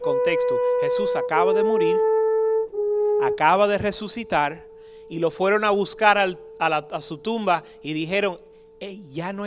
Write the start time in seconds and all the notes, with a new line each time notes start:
0.00 B4
1.32 A4
2.72 G#4
3.37 A4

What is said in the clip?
contexto. Jesús acaba de morir, acaba de resucitar y lo fueron a buscar a, su tumba y dijeron, ya no